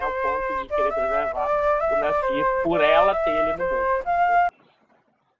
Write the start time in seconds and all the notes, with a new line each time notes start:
0.00 C5
0.70 D5
0.90 E5
1.36 D5
1.80 E5
2.02 D5
2.22 C5
2.71 D5
3.12 E5
3.58 C5
4.04 F5